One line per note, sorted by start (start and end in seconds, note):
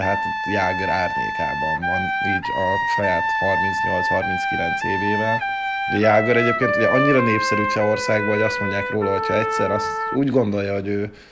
0.00 1.80 A5
1.81 2.41 G5
2.42 3.02 A#5
3.02 4.21 A5
4.21 4.80 G5
4.80 5.40 A5
5.40 6.00 G5
6.01 6.60 E5
6.60 7.17 D5
7.17 7.77 C5
7.79 8.99 B4
9.00 10.20 A4